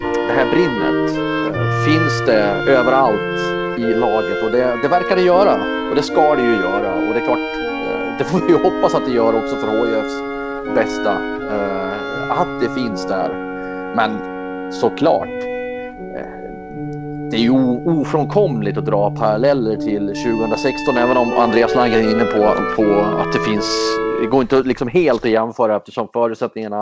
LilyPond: <<
  \new Staff \with { instrumentName = "oboe" } { \time 4/4 \tempo 4 = 79 ais'4. c''8 d''4 f''4 | c''4 f''4 cis''4 c''4 | f''4 g''2 dis''4 | f''2 fis''4 f''4~ |
f''4 fis''2.~ | fis''1~ | fis''2~ fis''8 a''4.~ | a''8 fis''8 e''8 d''8 cis''8 d''8 cis''4 | }
  \new Staff \with { instrumentName = "clarinet" } { \time 4/4 f'4 g'8 a'8 ais'2 | a'4 c''4 ais'4 a'4 | ais'2. gis'4~ | gis'1~ |
gis'4 ais'2. | b'4 a'2.~ | a'1 | d''8 cis''8 b'8 a'8 gis'4 a'4 | }
  \new Staff \with { instrumentName = "saxophone" } { \time 4/4 d'4 dis'4 f'2~ | f'2. dis'4 | f'4 dis'4 cis'4 dis'4 | cis'2 dis'4 cis'4~ |
cis'1 | d'1~ | d'2.~ d'8 e'8 | fis'4 b4 e'2 | }
  \new Staff \with { instrumentName = "tuba" } { \time 4/4 ais4 dis4 ais,4 d8 dis8 | f4 a4 ais4 c'4 | d'4 dis'4 ais4 c'4 | cis'2 c'4 cis'4 |
cis4 fis2. | b4 fis4 d2~ | d2 d'4. cis'8 | b8 a8 gis8 fis8 e4 a4 | }
>>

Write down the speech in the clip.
det här brinnet finns det överallt i laget. Och det, det verkar det göra. Och det ska det ju göra. Och det är klart, det får vi hoppas att det gör också för HIFs bästa, att det finns där. Men såklart, det är ju ofrånkomligt att dra paralleller till 2016, även om Andreas Landgren är inne på, på att det finns, det går inte liksom helt att jämföra eftersom förutsättningarna är